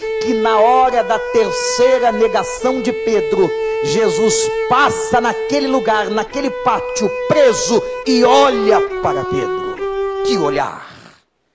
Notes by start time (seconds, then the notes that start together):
0.00 A4
0.85 B4
2.59 A4
6.31 B4
8.04 A4
8.49 G4
8.90 F#4
9.77 G4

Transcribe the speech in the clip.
que na hora da terceira negação de Pedro, Jesus passa naquele lugar, naquele pátio, preso, e olha para Pedro. Que olhar!